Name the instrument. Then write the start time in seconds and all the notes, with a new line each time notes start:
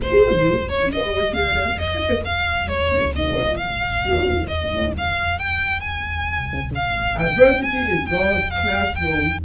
violin
0.01 C5
0.68 C#5
0.92 D#5
1.33 F5
1.78 D#5
2.24 F5
2.67 C#5
3.15 D#5
3.56 F5
4.47 D#5
4.97 F5
5.38 G5
5.80 G#5
6.74 F5
7.18 G5
7.62 G#5
8.06 G5
8.50 F5
8.95 G5